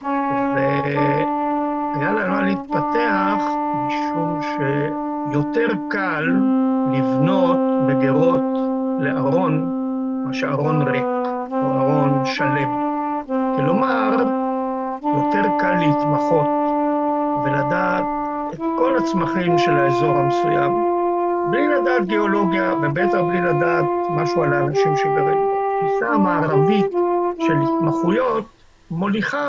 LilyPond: \new Staff \with { instrumentName = "saxophone" } { \time 4/4 \tempo 4 = 68 cis'4 d'4. cis'8 d'4~ | d'2. c'4~ | c'1 | b4 c'4 d'4 c'4~ |
c'4 d'2.~ | d'4 e'4 f'2~ | f'4 e'4 f'2 | g'4. d'8 g'8 f'8 e'4 | }